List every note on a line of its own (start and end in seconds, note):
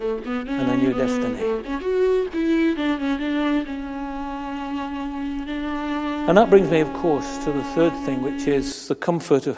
0.00 0.22 A3
0.25 0.46 B3
0.46 0.91 C#4
0.91 1.37 B3
1.39 1.62 A3
1.65 1.80 C#4
1.80 2.26 F#4
2.33 2.76 E4
2.76 2.98 D4
2.98 3.18 C#4
3.18 3.64 D4
3.65 5.46 C#4
5.46 6.38 D4
6.43 8.72 C#4